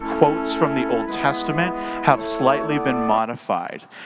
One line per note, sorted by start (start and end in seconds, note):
0.00 1.04 A3
0.00 1.08 C#4
0.00 3.18 E4
0.00 1.06 A4
1.06 2.14 G#3
1.06 2.15 B3
1.06 2.13 B4
2.14 3.18 A3
2.14 2.68 A3
2.14 2.67 C#5
2.67 3.18 B3
2.67 3.18 D5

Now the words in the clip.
quotes from the Old Testament have slightly been modified,